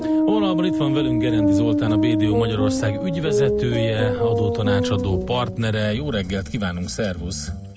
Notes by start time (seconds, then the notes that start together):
0.00 D#4
1.37 D4
1.85 D#4
2.31 A#3
2.57 C4
2.79 C#4
3.23 G#3
3.71 C#4
3.97 B3
4.17 A#3
4.63 B3
5.10 F#3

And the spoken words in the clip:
A vonalban itt van velünk Gerendi Zoltán, a BDO Magyarország ügyvezetője, adótanácsadó partnere. Jó reggelt kívánunk, szervusz!